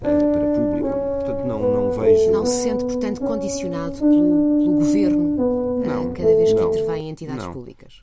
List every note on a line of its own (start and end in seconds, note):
0.03 0.82 D4
0.82 1.60 C#4
1.60 2.00 B3
2.01 2.41 A3
2.41 3.20 B3
3.20 4.00 C#4
4.00 5.37 D4
5.37 6.17 B3
6.21 7.00 A3